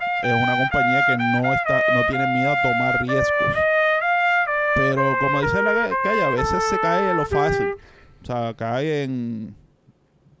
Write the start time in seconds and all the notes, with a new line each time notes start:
0.00 F5
0.23 G5
0.71 F5
1.18 G5
1.43 F5
1.64 D#5
2.12 F5
3.08 D5
3.54 D#5
4.01 F5
4.46 D5
4.96 C5
5.41 A#4
5.90 C5
6.37 A4
7.31 G4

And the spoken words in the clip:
es una compañía que no está no tiene miedo a tomar riesgos. Pero como dice la calle, a veces se cae en lo fácil. O sea, cae en